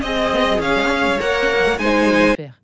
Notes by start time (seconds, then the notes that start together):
0.00 C4 G#4 D#5
0.58 C#4 C#5 F5
1.19 A#3 A#4 F#5
1.78 G#3 D#4 C5 G#5